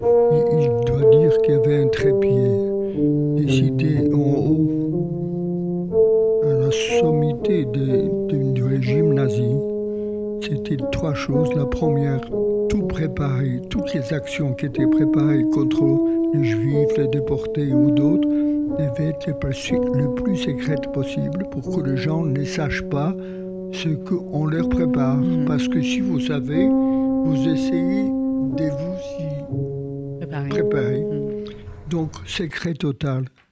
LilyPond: \new Staff \with { instrumentName = "tuba" } { \time 4/4 \tempo 4 = 61 ais4 a4 g4 d8 c8 | d8 dis8 f4 a4 ais8 gis8 | g4 gis2 cis'8 b8 | ais8 gis8 fis4 cis'4 dis'4 |
e'4 a4 d'4 cis'4 | b4 cis'4 fis2~ | fis4 b2 c'4~ | c'4 cis'4 cis4 gis4 | }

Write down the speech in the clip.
Il, doit dire qu'il y avait un trépied décidé en haut à la sommité du régime nazi c'était trois choses. La première, tout préparer, toutes les actions qui étaient préparées contre les juifs, les déportés ou d'autres, devaient être le plus secrètes possible pour que les gens ne sachent pas ce qu'on leur prépare. Mhm. Parce que si vous savez, vous essayez de vous y préparer. Mhm. Donc, secret total.